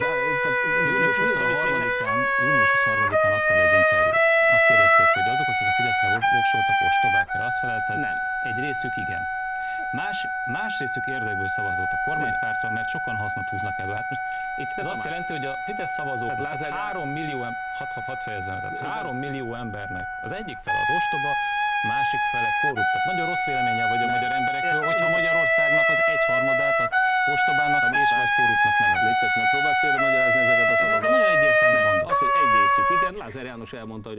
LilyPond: \new Staff \with { instrumentName = "trumpet" } { \time 4/4 \tempo 4 = 58 b'2 cis''4 dis''4 | e''4 fis''4 g''4 fis''4~ | fis''1~ | fis''1~ |
fis''1 | gis''2 fis''2 | e''2 fis''4 gis''4 | fis''4 e''4 dis''4 cis''4 | }